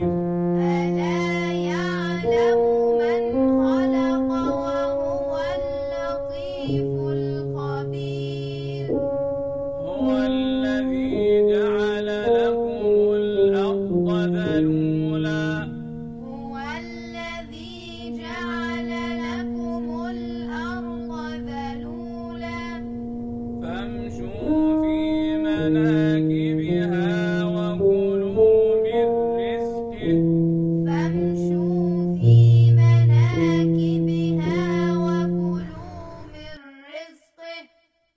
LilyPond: \new Staff \with { instrumentName = "tuba" } { \time 4/4 \tempo 4 = 54 f2 ais4 c'4 | cis'2 cis2 | cis'4 c'4 gis4 ais8 gis8 | g8 f8 dis4 ais2~ |
ais1~ | ais2 dis'4 dis4 | f4 g8 a8 ais4 e4 | f4 ais,4 e4 f4 | }